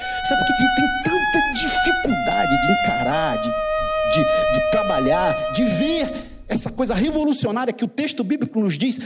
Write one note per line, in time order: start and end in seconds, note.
0.00 1.03 F#5
1.03 1.54 G#5
1.54 2.05 F#5
2.09 3.11 F5
3.11 6.21 D#5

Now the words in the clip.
sabe por que a gente tem tanta dificuldade de encarar, de, de, de trabalhar, de ver essa coisa revolucionária que o texto bíblico nos diz?